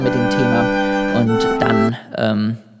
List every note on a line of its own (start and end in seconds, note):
0.00 1.26 G3
0.00 1.28 D4
0.00 1.25 B4
0.00 1.26 G5
1.25 1.89 A3
1.25 1.89 C4
1.25 1.57 A4
1.25 1.58 F#5
1.59 1.89 G4
1.59 1.89 E5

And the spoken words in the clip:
mit dem Thema und dann ähm,